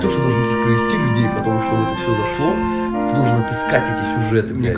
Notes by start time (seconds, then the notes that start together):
0.00 A#3 F4 D5 A#5
0.97 G3
1.22 G5
1.43 C4 E4 C5
1.92 F3 F4 A5
2.91 D4 A#4 F5
3.37 D#4 G5